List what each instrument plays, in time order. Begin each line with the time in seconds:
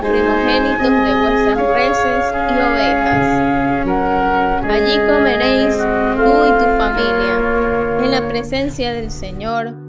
0.00 tuba G#3, viola D#4, oboe C5, flute G#5
0.78 tuba C4, viola G#4, oboe D#5
1.54 tuba C#4, oboe C#5, flute F5
2.32 viola C#4, oboe G#4
3.12 tuba C#3
3.84 tuba F#3, oboe A#4, flute F#5
4.61 tuba G#3, oboe G#4, flute D#5
5.39 viola C4
5.77 oboe F#4
6.15 tuba A3, oboe F4, flute F5
6.92 viola A#3, tuba A#3, flute C#5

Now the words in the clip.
primogénitos de vuestras reses y ovejas. Allí comeréis tú y tu familia, en la presencia del Señor,